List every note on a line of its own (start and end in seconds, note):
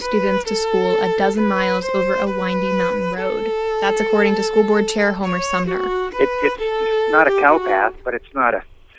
0.00 0.44 B4
0.44 1.35 A4
1.36 1.82 B4
1.82 2.26 C5
2.26 3.16 B4
3.16 5.20 A4
5.23 5.66 C#5
5.66 6.11 F#4
6.12 6.57 B4
6.58 7.25 A4
7.25 7.47 G4
7.48 7.94 F#4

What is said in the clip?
students to school a dozen miles over a windy mountain road. That's according to school board chair Homer Sumner. It, it's not a cow path, but it's not a